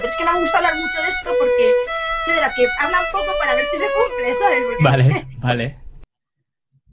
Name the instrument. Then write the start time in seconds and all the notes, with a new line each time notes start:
violin
0.00 E5
0.60 F#5
1.25 B4
1.86 E5
2.48 F#5
2.81 E5
3.16 D5
3.78 C#5
4.09 B4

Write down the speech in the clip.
Pero es que no me gusta hablar mucho de esto porque soy de las que hablan poco para ver si se cumple, ¿sabes? Porque Vale, vale.